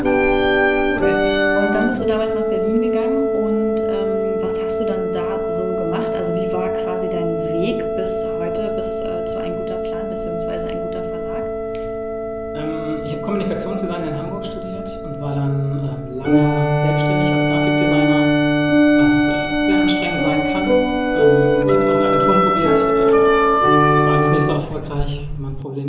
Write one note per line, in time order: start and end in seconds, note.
0.00 0.97 B3
0.00 1.95 D4
0.00 0.98 G4
0.00 1.01 G5
0.97 1.95 G3
0.97 1.97 D5
0.97 1.98 F#5
1.95 16.24 A3
1.95 16.22 C#4
1.95 20.65 A4
1.95 16.24 E5
16.24 18.69 D3
16.24 22.60 D4
16.24 21.65 F#5
18.69 20.16 D4
20.16 20.65 C#4
20.66 21.15 B3
20.66 22.61 B4
21.16 21.63 A3
21.63 22.62 G3
21.63 23.12 E5
22.60 23.63 A3
22.60 23.59 C#4
22.60 24.58 A4
23.12 24.59 D5
23.60 24.62 D3
23.60 24.58 F#4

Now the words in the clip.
es wieder, ja. Cool. Und dann bist du damals nach Berlin gegangen und ähm, was hast du dann da so gemacht? Also wie war quasi dein Weg bis heute, bis äh, zu ein guter Plan beziehungsweise ein guter Verlag? Ähm, ich habe Kommunikationsdesign in Hamburg studiert und war dann ähm, lange selbstständig als Grafikdesigner, was äh, sehr anstrengend sein kann. Ähm, ich habe es auch in Agenturen probiert. Äh, das war alles nicht so erfolgreich, wenn man ein Problem